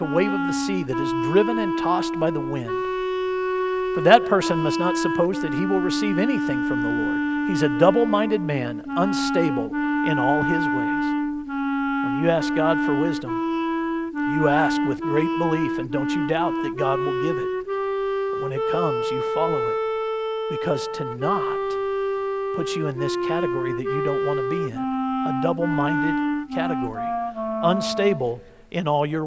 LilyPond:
\new Staff \with { instrumentName = "clarinet" } { \time 4/4 \tempo 4 = 68 cis'4 e'2 fis'4~ | fis'4 e'4 d'2~ | d'2 cis'4 d'4~ | d'4 cis'4 d'4 e'4 |
d'4 e'4 d'8 e'8 fis'4 | g'4 a'2. | g'2 f'4 g'4 | c'4 d'4 c'8 ais8 a4 | }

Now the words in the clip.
a wave of the sea that is driven and tossed by the wind. For that person must not suppose that he will receive anything from the Lord. He's a double minded man, unstable in all his ways. When you ask God for wisdom, you ask with great belief, and don't you doubt that God will give it. But when it comes, you follow it. Because to not puts you in this category that you don't want to be in a double minded category, unstable in all your